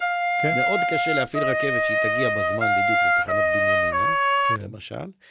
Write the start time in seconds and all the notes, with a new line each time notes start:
0.00 F5
1.34 D#5
2.59 F5
3.27 D#5
3.92 C#5